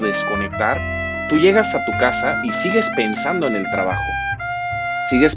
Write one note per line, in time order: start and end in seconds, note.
0.00 0.48 D5
0.51 1.48 E5
1.50 2.47 F5
2.47 2.93 E5
2.93 3.16 G5
3.16 3.40 F5
3.42 3.63 E5
3.63 3.87 F5
3.89 4.37 G5
4.38 5.33 F5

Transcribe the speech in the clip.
desconectar, tú llegas a tu casa y sigues pensando en el trabajo. Sigues